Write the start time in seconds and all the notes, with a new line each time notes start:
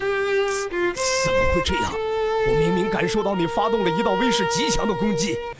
0.00 G4
0.70 F4
0.95 C5
1.66 A#4
1.91 A4
3.32 A#4